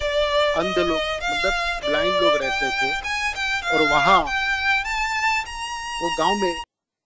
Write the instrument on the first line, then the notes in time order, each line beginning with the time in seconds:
violin
0.00 D5
0.60 D#5
1.20 F5
1.82 D5
2.41 G5
3.04 G#5
3.35 G5
3.61 F5
4.26 G5
4.84 A5
5.45 A#5